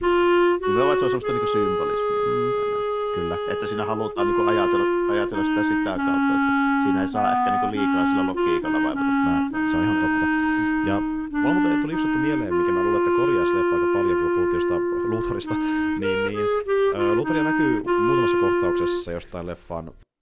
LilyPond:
\new Staff \with { instrumentName = "clarinet" } { \time 4/4 \tempo 4 = 101 f'4 fis'4 gis'2~ | gis'2. f'4~ | f'4 dis'4 cis'2 | b4 cis'4 f'8 dis'8 cis'4 |
dis'2. d'4 | dis'4 f'2.~ | f'2 dis'4 ais'8 gis'8 | g'8 f'8 dis'4 f'2 | }